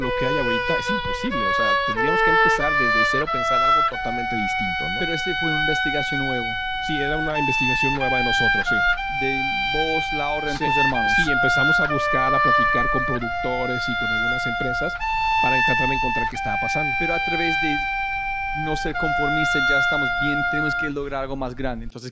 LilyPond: \new Staff \with { instrumentName = "oboe" } { \time 4/4 \tempo 4 = 92 b'2 cis''4 a'4 | d''4 e''4 fis''2~ | fis''2.~ fis''16 a''8.~ | a''16 g''4 f''8 g''2~ g''16~ |
g''16 a''8 g''8 f''4 d''4.~ d''16~ | d''16 f''2~ f''8. a''4~ | a''4 g''2.~ | g''4 f''2. | }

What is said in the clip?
lo que hay ahorita, es imposible. O sea, tendríamos que empezar desde cero pensar en algo totalmente distinto, ¿no? Pero este fue una investigación nuevo. sí, era una investigación nueva de nosotros, sí. De vos, Laura, y Sí. tus hermanos. Sí, empezamos a buscar, a platicar con productores y con algunas empresas para tratar de encontrar qué estaba pasando. Pero a través de no ser conformistas, ya estamos bien, tenemos que lograr algo más grande. Entonces,